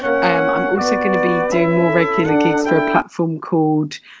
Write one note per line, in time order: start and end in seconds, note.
0.00 0.78 A#3
0.00 0.74 C#4
0.00 0.75 C#5
0.00 0.77 F#5
0.74 1.49 B3
0.74 1.49 F#4
0.74 1.85 B4
0.74 1.51 D5
1.49 2.24 C#4
1.49 2.26 E4
1.49 2.24 E5
1.85 2.98 A4
2.24 2.64 D4
2.24 3.02 D4
2.24 2.62 F#5
2.65 3.02 E4
2.65 3.02 G5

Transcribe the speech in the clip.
Um, I'm also going to be doing more regular gigs for a platform called